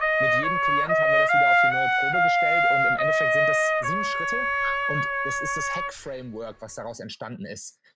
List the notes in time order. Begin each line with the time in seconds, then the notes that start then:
0.00 D#5
0.43 C#5
0.88 D#5
1.28 F5
1.70 F#5
2.13 F5
2.97 D#5
3.83 C#5